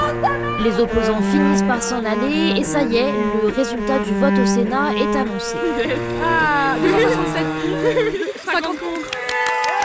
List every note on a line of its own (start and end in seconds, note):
0.00 0.58 A#2
0.60 0.89 A#3
0.89 1.15 A3
1.15 1.73 G3
1.74 2.03 A#3
2.03 2.32 G#3
2.32 2.62 G3
2.65 2.90 D#3
2.90 3.48 G#3
3.50 3.77 A#3
3.77 4.06 G#3
4.06 4.64 G3
4.69 5.27 G#3
5.27 5.84 A#3
5.84 6.39 A#2
6.39 8.14 D#3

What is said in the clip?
Les opposants finissent par s'en aller, et ça y est, le résultat du vote au Sénat est annoncé. ah, 267 50 contre